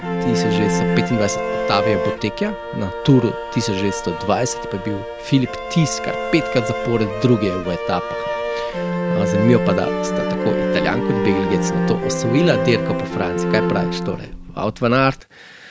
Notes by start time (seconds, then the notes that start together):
0.00 F3 C4 A4 F5
1.07 A3 F4 C5
2.17 A#3 A#4 D5
5.42 A3 C5 F5
7.09 D#5
7.63 A#3 A#4 D5
8.72 F3 A4 C5
9.81 F#3 D4 D5
10.37 C5
10.91 G3 G4 A#4
11.45 F3
12.00 E3 C4 C5
13.08 F3 F4 A4